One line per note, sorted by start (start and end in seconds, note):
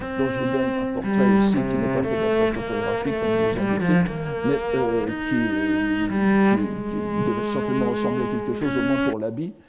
0.00 1.01 C4
1.03 1.54 G3
1.56 2.03 C3
2.03 2.54 A3
2.55 3.05 A#3
3.05 3.56 A3
3.57 3.80 G3
3.80 4.06 F3
4.06 5.08 A#3
5.08 6.09 D#4
6.10 6.58 G3
6.58 8.61 G#3
8.64 9.13 C#4